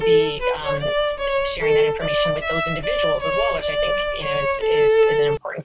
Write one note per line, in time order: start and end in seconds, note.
0.00 0.38 A4
0.39 0.59 B4
0.63 0.80 C#5
0.80 1.17 D5
1.17 1.57 C#5
1.60 2.00 A4
2.00 2.40 D5
2.41 2.81 E5
2.82 3.20 D5
3.20 3.60 C#5
3.61 4.21 D5
4.21 4.60 C#5
4.60 5.37 A4